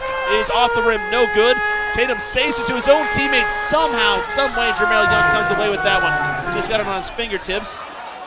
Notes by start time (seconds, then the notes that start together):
0.00 C5
0.48 A#4
0.94 G#4
2.39 A#4
2.83 G#4
3.78 A#4
4.27 G#4
4.53 F#4
4.76 F4
5.75 F#4
6.43 F4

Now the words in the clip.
is off the rim, no good. Tatum saves it to his own teammate somehow, some way. Jermail Young comes away with that one. Just got it on his fingertips.